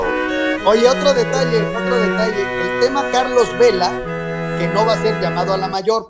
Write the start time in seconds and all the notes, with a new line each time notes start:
0.00 B3 D#4 F#4 B4
0.28 A#3 C#5
0.56 G#3 G#4 B4 D#5
0.84 F#3
1.15 E3 C#5
1.72 F#3 F#4 A#4
2.28 B2 B4 D#5
2.86 B3 F#4
3.44 B2
4.03 E3 G#4 E5